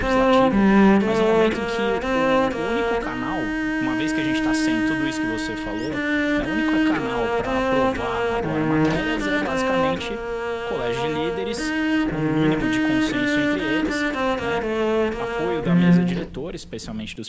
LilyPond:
\new Staff \with { instrumentName = "cello" } { \time 4/4 \tempo 4 = 119 c'4 g4 a4 ais4 | c'4 ais4 dis'2~ | dis'2.~ dis'8. d'16~ | d'8. dis'4 ais4 c'4 ais16~ |
ais8. dis4 dis'8 d'8 c'4 ais16~ | ais2. dis'4 | dis4 dis'4 d'4 dis'8 d'8 | c'8 ais8 a4 ais4 f4 | }